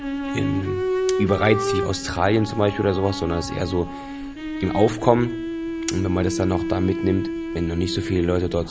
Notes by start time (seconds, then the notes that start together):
0.00 C#4
0.64 F#4
1.27 G4
1.88 C#4
4.36 D#4
4.99 E4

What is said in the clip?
ähm, überreizt wie Australien zum Beispiel oder sowas, sondern es ist eher so im Aufkommen. Und wenn man das dann noch da mitnimmt, wenn noch nicht so viele Leute dort